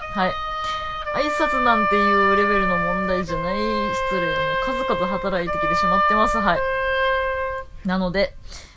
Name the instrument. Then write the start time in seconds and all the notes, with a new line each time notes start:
oboe
0.00 D#5
1.05 D5
3.27 C5
5.45 D5
6.54 C5